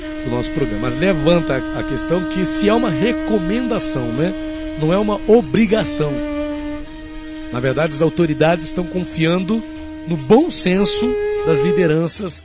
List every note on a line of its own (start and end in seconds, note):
0.00 5.66 D#4
5.69 6.82 D4
6.82 10.76 D#4
10.76 11.89 G#4